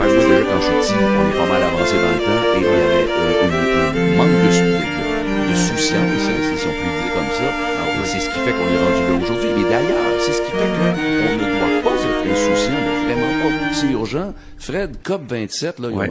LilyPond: <<
  \new Staff \with { instrumentName = "violin" } { \time 4/4 \tempo 4 = 137 c''4 d''2 dis''4 | f''4 d''4 c''4 d''4 | e''4 f''2. | g''2. f''4~ |
f''1~ | f''4 d''2. | dis''4 fis''4 f''4 dis''4 | f''2 g''2 | }
  \new Staff \with { instrumentName = "violin" } { \time 4/4 g'4. a'8 b'4 c''4~ | c''4 ais'4 a'8 c''8 ais'8 a'8 | g'4 a'2 ais'4~ | ais'1~ |
ais'2. c''4~ | c''4 ais'2.~ | ais'2~ ais'8 gis'8 fis'4 | b'4 ais'2. | }
  \new Staff \with { instrumentName = "viola" } { \time 4/4 e'4 d'4 g'2 | f'1 | c'2. d'4~ | d'4 dis'2 d'4~ |
d'2. c'4~ | c'4 f'2. | ais4 dis'4 d'4 dis'4~ | dis'4 d'4 dis'4 d'4 | }
  \new Staff \with { instrumentName = "cello" } { \time 4/4 c'4 b4 g4 c'4 | a4 ais4 a4 ais4 | c'4 f2 ais8 a8 | g8 f8 dis8 f8 g8 dis8 ais4~ |
ais2. a4~ | a4 ais2. | fis8 f8 dis4 ais4 b8 ais8 | gis4 ais4 dis2 | }
>>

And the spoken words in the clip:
Ouais, Moi, ça. déjà, quand je suis petit, on est pas mal avancé dans le temps et il y avait un, une- un manque de, de, de, de souciance, hein, si, si on peut le dire comme ça. Ah et c'est ce qui fait qu'on est rendu là aujourd'hui. Mais d'ailleurs, c'est ce qui fait que on ne doit pas être insouciant, mais vraiment pas. C'est urgent. Fred, COP 27, là, il y a- Ouais.